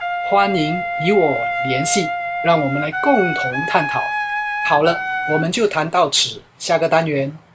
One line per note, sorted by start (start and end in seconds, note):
0.00 2.90 F5
2.91 3.52 F#5
3.52 4.81 G#5
4.83 5.48 F#5